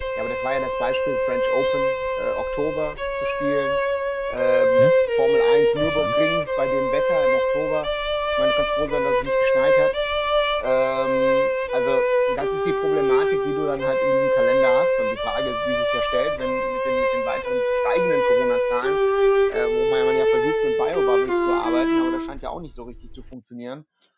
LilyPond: \new Staff \with { instrumentName = "violin" } { \time 4/4 \tempo 4 = 86 c''1~ | c''16 cis''2 c''4 ais'8.~ | ais'16 d''4 c''2 d''8.~ | d''8. b'8 c''4 d''4 c''8.~ |
c''8. b'4 g'2 c''16~ | c''4.~ c''16 d''4.~ d''16 c''8~ | c''4 b'2 g'4 | a'2 g'8 f'8 e'4 | }